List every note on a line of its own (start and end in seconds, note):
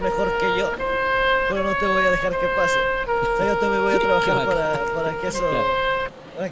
0.00 0.76 A#4
0.78 1.54 C5
1.55 2.31 C#5
2.31 3.07 C5
3.07 5.33 A#4
5.33 6.09 C5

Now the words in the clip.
mejor que yo, pero no te voy a dejar que pase. O sea, yo también voy a trabajar para, para, que eso, para